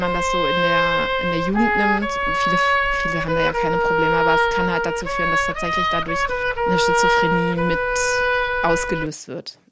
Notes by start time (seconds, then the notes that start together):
0.00 C5
1.54 G#4
2.01 C#5
3.27 B4
3.53 A#4
5.04 C#5
5.55 D#5
6.07 C#5
6.28 B4
6.55 A#4
7.56 B4